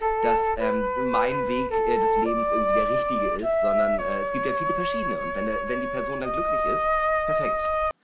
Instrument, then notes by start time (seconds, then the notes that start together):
flute
0.00 A4
0.58 B4
1.70 A4
2.25 D5
3.41 E5
3.98 C#5
6.22 D#5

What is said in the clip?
dass ähm, mein Weg äh, des Lebens irgendwie der richtige ist, sondern äh, es gibt ja viele verschiedene. Und wenn, der, wenn die Person dann glücklich ist, perfekt.